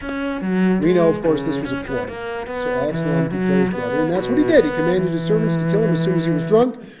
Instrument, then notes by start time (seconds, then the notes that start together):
cello
0.01 C#4
0.41 F#3
0.83 G#3
1.26 C#3
1.64 C#4
1.87 B3
2.07 A#3
2.46 B3
2.91 E3
3.30 F#3
3.71 B3
4.18 B2
4.54 B3
4.96 E3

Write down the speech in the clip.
We know, of course, this was a ploy. So Absalom could kill his brother, and that's what he did. He commanded his servants to kill him as soon as he was drunk.